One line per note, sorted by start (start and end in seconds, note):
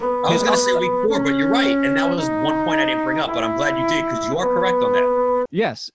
0.00 1.08 B3
1.08 2.16 C#4
2.16 3.25 D#4
3.26 4.35 E4
4.39 5.45 B3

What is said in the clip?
I was going to say week four, but you're right. And that was one point I didn't bring up, but I'm glad you did because you are correct on that. Yes.